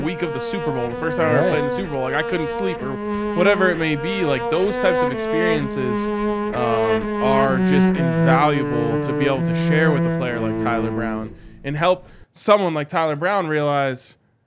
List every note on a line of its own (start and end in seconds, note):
0.00 0.91 A#3
0.91 1.85 B3
1.85 2.79 A#3
2.79 3.72 G#3
3.76 4.67 A#3
4.67 5.11 B3
5.11 5.58 A3
5.60 6.53 G#3
6.55 7.01 A3
7.01 7.48 G#3
7.48 7.95 F#3
7.96 8.41 E3
8.41 9.35 D3
9.35 10.28 E3
10.28 11.22 A2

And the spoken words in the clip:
week of the Super Bowl, the first time I ever played in the Super Bowl, like I couldn't sleep or whatever it may be. Like those types of experiences um, are just invaluable to be able to share with a player like Tyler Brown and help someone like Tyler Brown realize,